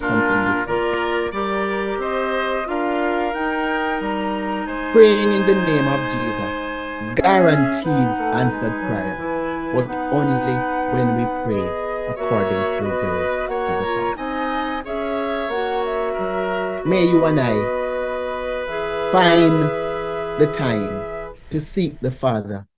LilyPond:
<<
  \new Staff \with { instrumentName = "flute" } { \time 4/4 \tempo 4 = 90 ais'4 d''4 ais'4 dis''4 | f''4 g''4 ais''4 gis''4~ | gis''2~ gis''8. e''4 fis''16~ | fis''8. gis''2 fis''4~ fis''16~ |
fis''4~ fis''16 dis''4 e''4 dis''8.~ | dis''16 fis''8 ais''8 gis''4 e''4 fis''8 e''16~ | e''4~ e''16 dis''2~ dis''8. | e''1 | }
  \new Staff \with { instrumentName = "oboe" } { \time 4/4 f'4 ais'4 d''4 c''4 | ais'2. c''4~ | c''2~ c''8. gis'4 b'16~ | b'1~ |
b'2~ b'16 cis''4 b'8.~ | b'16 cis''4 dis''4 cis''4.~ cis''16~ | cis''16 ais'4 b'2~ b'8.~ | b'1 | }
  \new Staff \with { instrumentName = "clarinet" } { \time 4/4 d'4 f'4 g'2 | f'4 dis'2.~ | dis'2~ dis'8. cis'4 dis'16~ | dis'4.~ dis'16 e'4 dis'4~ dis'16~ |
dis'4~ dis'16 gis'4 fis'4.~ fis'16~ | fis'8. f'8 dis'4 gis'4 fis'8.~ | fis'1 | gis'1 | }
  \new Staff \with { instrumentName = "bassoon" } { \time 4/4 ais,4 ais4 g4 c'4 | d'4 dis'4 g4 gis4~ | gis2~ gis8. cis'4 b16~ | b16 a8 gis8 fis8 e4 b4~ b16~ |
b2~ b16 ais4 b8.~ | b16 ais4 c'4 cis'4 ais8.~ | ais16 fis4 b2~ b8. | e1 | }
>>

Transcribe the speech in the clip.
something different. Praying in the name of Jesus guarantees answered prayer, but only when we pray according to the will of the Father. May you and I find the time to seek the Father